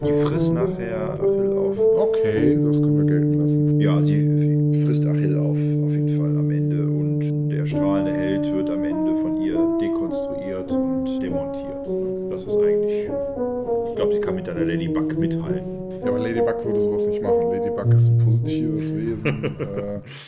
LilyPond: \new Staff \with { instrumentName = "tuba" } { \time 4/4 \tempo 4 = 101 d8 e8 fis4 g4 a4 | d1~ | d1~ | d4 d'2 dis'4 |
e'4 cis'4 c'4 cis'4 | fis4 gis4 cis'8 b8 ais8 gis8 | fis8 e8 dis8 e8 fis4 b8 ais8 | gis4 ais4 ais,4 dis4 | }